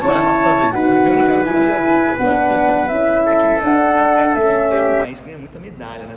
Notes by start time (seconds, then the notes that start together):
0.00 C#4 E4 C#5 A5
0.71 D#4 F#4 B4 F#5
1.43 E4 G#5
2.17 B3 D4 F#5
2.88 C#4 E4 E5
3.25 A4
3.63 D4 F#5
4.34 A3 C#4 E5
4.71 G4